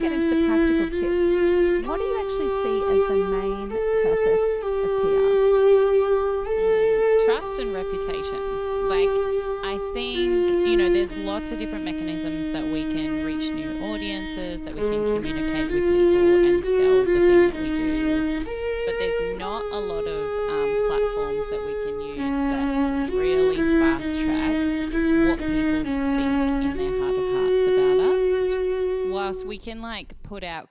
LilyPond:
\new Staff \with { instrumentName = "viola" } { \time 4/4 \tempo 4 = 65 e'4 f'4 g'2 | a'4 g'2 a'4 | g'2. f'4 | dis'1 |
gis8 dis'8 f'4 fis'8 f'8 dis'4 | ais'4 gis'2. | cis'4 fis'8 e'8 dis'4 e'8 dis'8 | cis'4 fis'2. | }